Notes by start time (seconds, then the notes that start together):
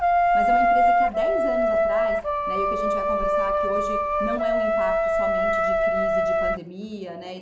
0.00 F5
1.13 E5
2.23 D5
4.38 E5